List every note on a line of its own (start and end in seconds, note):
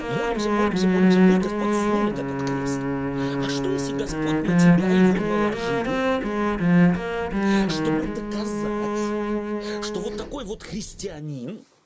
0.00 0.35 A#3
0.35 0.71 G#3
0.72 1.41 F#3
1.41 2.11 G#3
2.11 4.07 C#3
4.08 4.44 D#3
4.47 4.79 F3
4.79 5.15 F#3
5.17 5.53 G#3
5.53 5.85 A#3
5.85 6.20 C4
6.23 6.58 G#3
6.59 6.94 F3
6.95 7.31 A#3
7.31 7.67 G3
7.67 8.03 D#3
8.05 10.19 G#3